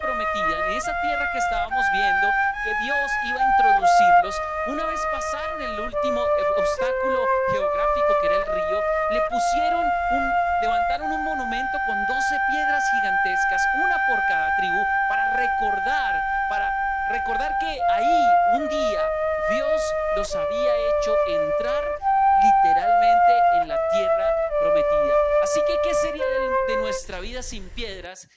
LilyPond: \new Staff \with { instrumentName = "flute" } { \time 4/4 \tempo 4 = 71 dis''4 f''4 g''4 gis''4 | g''8 f''8 dis''2 d''4 | c''4 d''4 dis''4 f''4~ | f''4 g''2.~ |
g''1~ | g''4 f''4 dis''2 | d''2 g''4 f''4 | e''4 d''2 c''4 | }